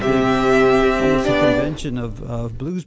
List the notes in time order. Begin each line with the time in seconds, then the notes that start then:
0.00 C3 C4 G4 E5
0.83 C4
1.24 B3 D4 D5